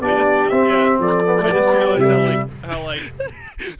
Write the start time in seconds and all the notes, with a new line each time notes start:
0.00 B3 D4 G4 D5
0.49 C4 E5
0.99 F3 A4 D5
1.25 B3
1.40 A3
1.48 G3 B3 G4
1.96 C3 G3 E5